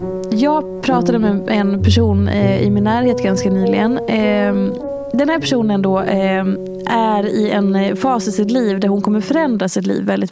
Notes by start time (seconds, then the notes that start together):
0.00 F#3
0.89 F3
1.21 F#3
1.78 F#2
2.41 B2
3.03 B3
3.60 A#3
4.21 B3
4.79 C#4
5.38 C#3
6.00 F#3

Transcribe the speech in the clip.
jag pratade med en person eh, i min närhet ganska nyligen. Ehm, den här personen då ehm, är i en eh, fas i sitt liv där hon kommer förändra sitt liv väldigt